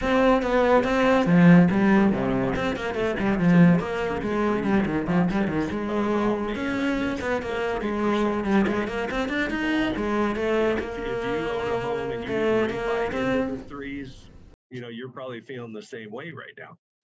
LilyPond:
\new Staff \with { instrumentName = "cello" } { \time 4/4 \tempo 4 = 142 c'4 b4 c'4 f4 | g4 c4 c'8 ais8 a8 g8 | f4 ais4 gis4 g8 dis8 | f8 g8 dis8 gis2 cis'8~ |
cis'4 b8 ais4 gis4. | g8 gis8 ais8 c'8 d'8 dis'4 gis8~ | gis8 a4 ais2~ ais8~ | ais4 a4 ais4 c'4 | }